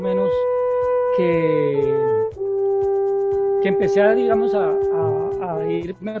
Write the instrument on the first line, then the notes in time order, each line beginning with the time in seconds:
horn
0.00 B4
1.73 A4
2.36 G4
5.51 G#4